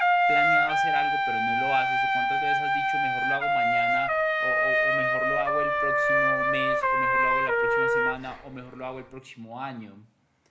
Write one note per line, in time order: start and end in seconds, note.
0.00 0.68 F5
0.68 3.41 G5
3.41 4.08 F5
4.08 5.45 D#5
5.45 6.82 D5
6.82 7.48 C5
7.48 8.16 A#4